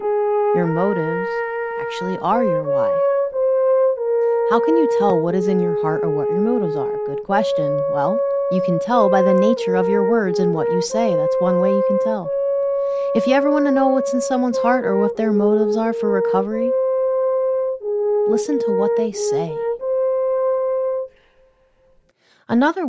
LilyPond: \new Staff \with { instrumentName = "horn" } { \time 4/4 \tempo 4 = 91 gis'4 ais'2~ ais'8 c''8 | cis''4 c''4 ais'2 | gis'2. cis''4~ | cis''4. c''4 ais'4 gis'8 |
ais'8 c''2 cis''4.~ | cis''2 c''8 ais'8 gis'4 | ais'4 c''2 gis'4 | ais'4 gis'8 ais'8 c''2 | }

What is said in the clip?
Your motives actually are your why. How can you tell what is in your heart or what your motives are? Good question. Well, you can tell by the nature of your words and what you say. That's one way you can tell. If you ever want to know what's in someone's heart or what their motives are for recovery, listen to what they say. Another